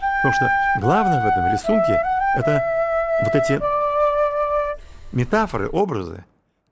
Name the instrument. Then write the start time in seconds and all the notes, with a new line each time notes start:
flute
0.00 G5
0.81 F#5
1.63 E5
2.02 F#5
2.20 G5
2.40 E5
3.59 D5